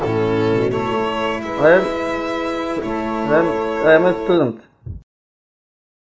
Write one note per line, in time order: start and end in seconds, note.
0.00 0.72 A2
0.00 0.71 C#4
0.00 0.69 E4
0.00 0.70 A4
0.69 1.42 A3
0.69 4.37 E4
0.69 1.39 A4
0.69 1.40 C#5
1.42 2.82 G#3
1.42 2.83 B4
1.42 2.81 E5
2.82 4.38 A3
2.82 4.38 A4
2.82 4.38 C#5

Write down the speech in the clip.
Eh, I am I am I am a student.